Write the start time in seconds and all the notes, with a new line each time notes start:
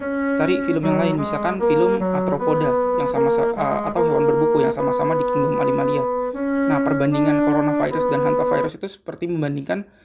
0.00 C#4
0.82 F#3
1.16 G#3
1.59 A#3
1.98 F#3
2.38 B3
3.14 A#3
3.55 G#3
3.95 A#3
4.76 B3
6.33 C#4
7.09 D4
7.89 B3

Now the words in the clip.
cari film yang lain, misalkan film Arthropoda yang sama uh, atau hewan berbuku yang sama-sama di kingdom Animalia. Nah, perbandingan coronavirus dan hantavirus itu seperti membandingkan